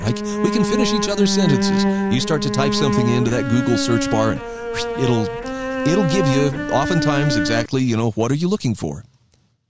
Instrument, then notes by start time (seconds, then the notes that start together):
cello
0.02 G#3
1.09 G3
2.19 G#3
3.31 C#4
4.36 A#3
5.43 C4
6.55 D4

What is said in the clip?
I, we can finish each other's sentences. You start to type something into that Google search bar, and it'll it'll give you oftentimes exactly you know what are you looking for.